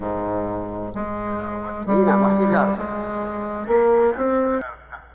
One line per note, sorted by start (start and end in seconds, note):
0.00 0.92 G#2
0.94 1.86 G#3
1.86 2.77 G3
2.77 3.67 G#3
3.67 4.13 A#3
4.17 4.62 C4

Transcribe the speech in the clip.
إي نعم واحدة إلا ربع. إي إي نعم نعم.